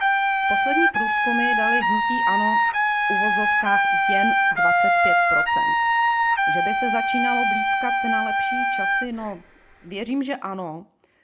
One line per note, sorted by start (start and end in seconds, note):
0.00 0.91 G5
0.93 1.81 G#5
1.81 2.72 A#5
2.73 3.64 G#5
3.64 4.55 G5
4.55 5.45 F5
5.45 6.36 A#5
6.36 9.09 G5